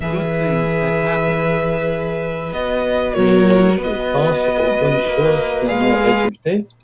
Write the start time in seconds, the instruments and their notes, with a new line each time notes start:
0.01 cello E3, viola G#4, violin B4 E5
2.52 cello B3, viola F#4, violin D#5
3.13 cello F#3, violin A#4 C#5
3.77 cello B3, violin B4 D#5
5.07 cello A#3
5.66 cello G#3, viola G#4, violin F5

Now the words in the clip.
good things that happen. Et je pense aux bonnes choses qui en ont résulté.